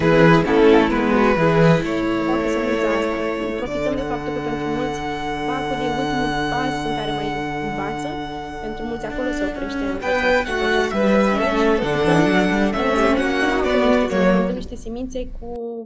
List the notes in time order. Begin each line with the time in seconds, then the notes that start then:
0.00 E3 E4 G#4 B4
0.44 A3 C#4 E4 A4
0.90 G#3 B3 B4
1.14 F#4
1.36 E3 E4 G#4
1.82 A3 A4 C#5
3.63 D3 D4 D5
3.97 F#5
9.10 D4
9.55 C#4
10.01 B3 B4 G5
10.45 A3 F#4 F#5
10.90 G3 B4 E5
11.33 C#4 A4
11.39 A3
11.81 D3 D4 F#5
12.04 E3
12.25 F#3
12.51 G3
12.72 A3 C#4 E5
12.93 G4
13.16 A#3 F#4 F#5
13.63 B3 D5
14.09 F#3 A#3 C#5